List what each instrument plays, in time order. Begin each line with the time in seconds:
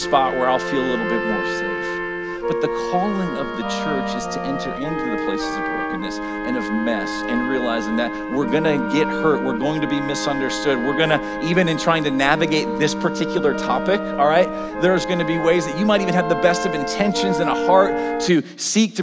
0.00 bassoon F3, clarinet F4, oboe A4, flute C5
2.40 bassoon A#3, oboe A#4, flute C#5
3.01 bassoon G#3
3.58 bassoon G3, clarinet A#3, flute D#5
4.21 bassoon F3
4.79 bassoon D#3, clarinet D#4, oboe G#4
5.38 oboe G4, flute C#5
5.99 bassoon G#3, oboe G#4, flute C5
8.38 bassoon G3, flute A#4, oboe A#4
9.59 bassoon G#3, oboe G#4, flute C5
12.31 bassoon G3, flute A#4, oboe A#4
13.51 flute D#5
14.68 bassoon G#3, oboe G#4, flute C5
15.90 bassoon A3, oboe C5, flute F5
17.10 bassoon A#3, clarinet D4, oboe A#4
17.72 oboe G#4